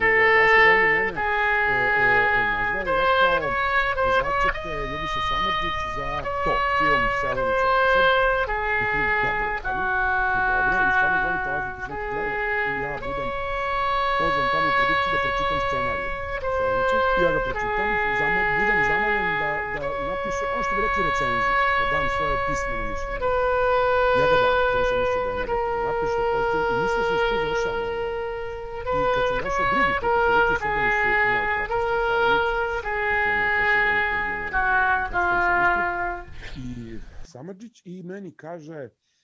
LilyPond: \new Staff \with { instrumentName = "oboe" } { \time 4/4 \tempo 4 = 53 a'4 gis'4. c''8 cis''8 c''16 cis''16 | dis''4. cis''4 c''4 gis'8~ | gis'8 fis'2 gis'4 cis''8~ | cis''2~ cis''8 c''4 gis'8~ |
gis'4. cis''2~ cis''8~ | cis''8 b'2 ais'4.~ | ais'4. b'8 cis''8 ais'8 gis'4 | ais'4 gis'4. fis'8 f'4 | }